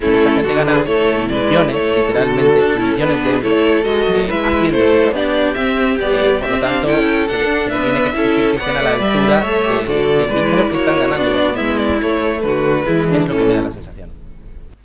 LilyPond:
<<
  \new Staff \with { instrumentName = "violin" } { \time 4/4 \tempo 4 = 140 a'4. b'8 cis''4 d''4 | cis''4 a'2 b'4 | cis''4 dis''4 e''4 c''4 | d''4 e''4 d''4 e''8 f''8 |
g''4 fis''4 e''2 | fis''4 e''2 d''4~ | d''4 cis''4 d''4 e''8 d''8 | cis''4 b'2 a'4 | }
  \new Staff \with { instrumentName = "violin" } { \time 4/4 e'4 fis'8 gis'8 a'4 b'4 | a'2.~ a'8 gis'8 | a'2 b'4 a'4 | g'1 |
a'2 b'4 a'4 | d''2 cis''4 a'4 | b'4 fis'2 e'4~ | e'4 fis'4 e'8 d'8 cis'4 | }
  \new Staff \with { instrumentName = "viola" } { \time 4/4 cis'4 d'4 e'2~ | e'4 fis'4. e'8 d'4 | e'4 fis'4 e'2 | d'4 c'4 g4 c'8 d'8 |
e'4 d'4 b4 e'4 | b'2 a'8 g'8 fis'4 | e'2 d'4 b4 | a2 gis4 e4 | }
  \new Staff \with { instrumentName = "cello" } { \time 4/4 a4 d4 a4 gis4 | a4 d4 d'8 cis'8 b4 | a4 gis8 fis8 gis4 a4 | b4 c'4 b4 c'4 |
cis'4 d'2 cis'4 | b8 a8 g4 a4 d4 | gis4 ais4 b4 gis4 | a4 d4 e4 a,4 | }
>>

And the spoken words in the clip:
Pero esta gente gana millones, literalmente, millones de euros eh, haciendo ese trabajo. por lo tanto, se le, se le tiene que exigir que estén a la altura de, del dinero que están ganando ya solo por eso. Es lo que me da la sensación.